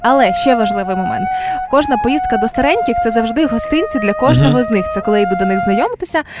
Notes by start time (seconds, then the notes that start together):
0.00 F5
0.81 F#5
1.67 G#5
2.07 F#5
2.52 F5
3.35 D#5
5.02 F5